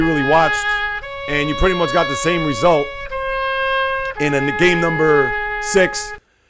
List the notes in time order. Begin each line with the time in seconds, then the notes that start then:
0.00 G#4
1.02 C#5
3.10 C5
4.15 G#4